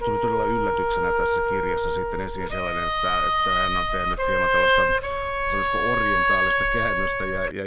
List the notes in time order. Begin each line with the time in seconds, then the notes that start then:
0.00 A#4
2.50 D#5
4.17 C5
5.02 C#5